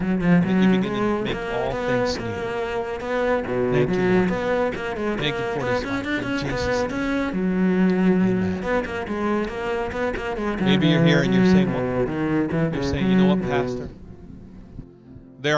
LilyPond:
\new Staff \with { instrumentName = "cello" } { \time 4/4 \tempo 4 = 139 fis8 f8 fis4 gis4 ais4 | b4 ais2 b4 | b,4 fis4 b4 ais8 gis8 | ais4 b8 cis'8 d'8 cis'8 b4 |
cis'4 fis2. | b8 ais8 gis4 ais4 b8 ais8 | gis8 fis8 e4 fis4 b,4 | dis4 e8 cis8 fis4 b,4 | }